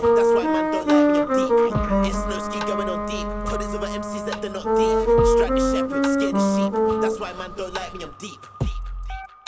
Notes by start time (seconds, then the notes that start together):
0.00 A#3
0.42 D#4
0.85 D4
1.27 C4
1.48 A#3
1.68 G#3
1.88 G3
2.12 G#3
4.63 A3
5.04 A#3
5.46 C4
5.89 C#4
6.31 G3
6.71 A3